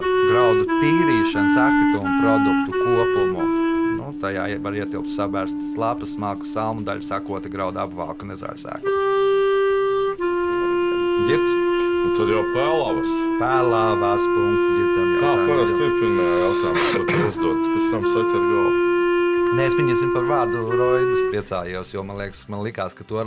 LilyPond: \new Staff \with { instrumentName = "clarinet" } { \time 4/4 \tempo 4 = 90 fis'4 e'4 d'4 cis'4 | fis'4 e'4 d'2~ | d'1~ | d'4~ d'16 g'2 f'8.~ |
f'2.~ f'16 e'8.~ | e'16 f'2.~ f'8.~ | f'2 e'4 f'4~ | f'2. fis'4 | }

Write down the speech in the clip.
graudu tīrīšanas, atkritumu produktu kopumu. Nu, tajā var ietilpt sabērstas lapas, smalku salmu daļu, sakota graudu apvalku, nezāļu sēklas. Tad- Girts, Nu, tad jau pēlavas. pēlāvās punkts, ģirtam Kā jautājums. parasti ir pirmajā jautājumā, ko tu uzdod, pēc tam saķer galvu. Nē, es pieņemsim par vārdu roidus priecājos, jo man liekas, man likās, ka to var